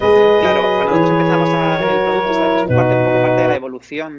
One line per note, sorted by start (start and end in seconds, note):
0.00 0.42 G#3
0.00 1.78 G#4
0.00 1.79 B4
0.00 0.89 D#5
0.42 0.87 F#3
0.90 1.78 E3
0.90 2.67 C#5
1.78 2.68 F#3
1.78 2.23 F#4
1.78 2.68 A#4
2.26 2.66 E4
2.66 3.58 B2
2.66 3.55 D#4
2.66 3.57 F#4
2.66 3.57 B4